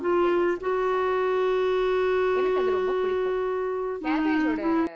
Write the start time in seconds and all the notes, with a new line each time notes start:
0.00 F4
0.60 F#4
4.00 D#4
4.59 E4